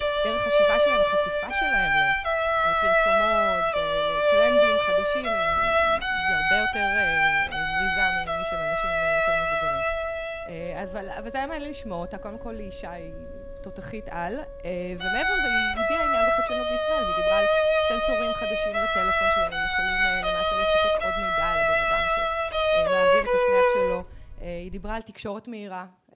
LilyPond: \new Staff \with { instrumentName = "violin" } { \time 4/4 \tempo 4 = 80 d''2 g''4 e''4~ | e''4 d''2 e''4 | fis''4 g''4 fis''4 e''4~ | e''2 cis''2~ |
cis''1 | fis''4 e''4 dis''2~ | dis''4 e''4 fis''4 dis''4 | e''2 dis''8 cis''8 b'4 | }